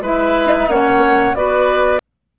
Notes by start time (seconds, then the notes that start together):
0.00 G#3 E4 B4 E5
0.67 A#3 C#4 C#5 F#5
1.34 B3 F#4 B4 D5